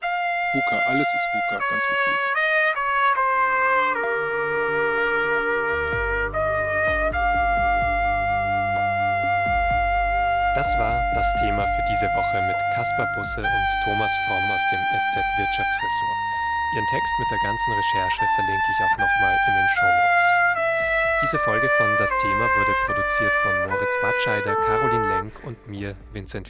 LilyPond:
\new Staff \with { instrumentName = "trumpet" } { \time 4/4 \tempo 4 = 76 f''2 cis''4 dis''8 cis''8 | c''4 ais'2. | dis''4 f''2.~ | f''1~ |
f''4 g''2. | ais''2. a''4 | g''4 f''4 e''4 d''4 | c''4 d''4 b'4 a'4 | }